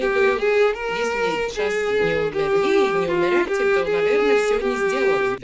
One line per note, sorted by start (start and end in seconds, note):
0.00 0.39 G4
0.39 0.74 G#4
0.74 1.51 A#4
1.55 2.31 G#4
2.33 3.08 G4
3.08 3.46 F4
3.47 3.85 G4
3.85 4.60 G#4
4.60 5.37 G4